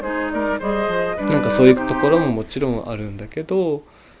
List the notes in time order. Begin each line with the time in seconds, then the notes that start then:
0.00 G#3 D#4 G#4 C5
0.31 A#4 D5
0.59 G3 G#4 C5 D#5
0.87 F3
1.16 G3 D4 B4 D5
1.47 D#4
1.63 F4
1.74 C3 D#4 G4 C5